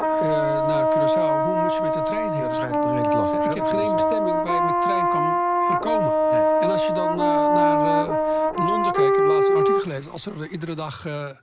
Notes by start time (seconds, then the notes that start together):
0.00 D#4
2.68 D4
3.57 D#4
4.47 F4
5.84 D#4
7.17 D4
8.08 D#4
8.54 F4
8.94 G4